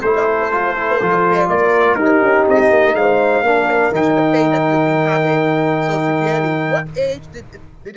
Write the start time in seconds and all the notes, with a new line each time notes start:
0.00 A3 E4 A4 C5
0.51 F4
0.76 E4
1.01 F3 F4
1.49 A#3 A#4 D5
1.95 D#4 G4 A#4
2.22 C#4
2.47 C4 D#5
2.70 A#3
2.93 G#3 C5 F5
3.42 A#3 D4 A#4
3.91 D#3 D#4 G5